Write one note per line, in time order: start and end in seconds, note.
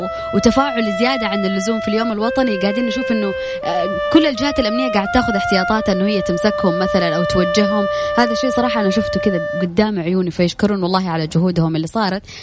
0.00 2.14 E5
2.19 3.60 C5
3.60 4.32 D5
4.33 5.03 D#5
5.03 5.74 F5
5.74 9.67 D5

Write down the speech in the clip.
وتفاعل زيادة عن اللزوم في اليوم الوطني قاعدين نشوف إنه آه، كل الجهات الأمنية قاعد تأخذ احتياطاتها إنه هي تمسكهم مثلا أو توجههم. هذا الشيء صراحة أنا شفته كذا قدام عيوني فيشكرون والله على جهودهم اللي صارت.